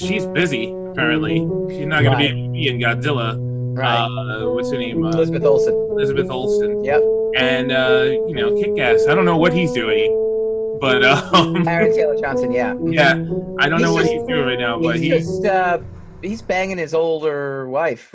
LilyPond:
\new Staff \with { instrumentName = "tuba" } { \time 4/4 \tempo 4 = 122 fis2 dis8 e8 fis4 | b,1~ | b,4 b4 e4 a4 | gis8 fis8 gis4 a4 b4 |
a4 gis4 a4 b4 | a2 gis8 fis8 e4 | a4 b4 e4 fis4 | gis8 ais8 b4 e4 fis4 | }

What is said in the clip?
She's busy apparently. She's not going Right. to be in Godzilla. right? Uh, what's her name? Uh, Elizabeth Olsen. Elizabeth Olsen. Yep. and uh, you know, kick ass. I don't know what he's doing, but um, Aaron Taylor Johnson. Yeah. Mhm. yeah, I don't He's know what he's doing right now, but he's he just uh, he's banging his older wife.